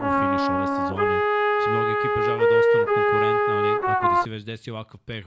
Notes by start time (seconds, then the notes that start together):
0.00 C#4
0.97 G#4
2.38 A#4
2.86 G#4
3.82 F#4
4.02 F4